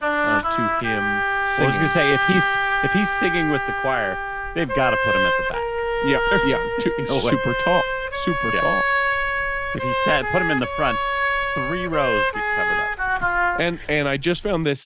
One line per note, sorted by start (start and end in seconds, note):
0.01 0.42 D4
0.42 0.83 E4
0.83 4.66 G4
4.68 5.52 C5
5.52 7.22 A#4
7.26 8.11 C5
8.11 9.78 C#5
9.78 10.20 C5
10.21 10.62 G#4
10.62 11.89 C#5
11.92 12.33 C5
12.33 12.97 G#4
12.97 13.19 F#4
13.20 13.63 F4